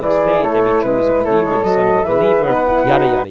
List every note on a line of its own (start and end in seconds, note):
0.00 0.41 E3
0.00 1.63 E4
0.00 0.43 G#4
0.00 0.42 D5
0.42 0.83 A3
0.42 0.84 A4
0.42 0.81 C#5
0.81 1.24 G#3
0.81 1.22 B4
0.81 1.24 B4
1.24 1.44 A3
1.24 2.05 A4
1.24 1.63 C#5
1.44 1.63 G#3
1.63 2.03 F#3
1.63 2.04 F#4
1.63 2.03 D#5
2.03 2.43 E3
2.03 2.45 G#4
2.03 3.24 B4
2.03 2.43 E5
2.43 2.85 B3
2.43 2.65 D#4
2.43 3.24 F#5
2.66 2.86 E4
2.85 3.24 D#4
2.85 3.24 F#4